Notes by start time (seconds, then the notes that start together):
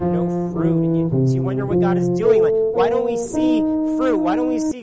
0.00 F3
0.55 E3
1.11 C3
1.69 F3
2.21 A3
2.73 A#3
3.33 D#4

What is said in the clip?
no fruit and you, so you wonder what God is doing. Like, why don't we see fruit? Why don't we see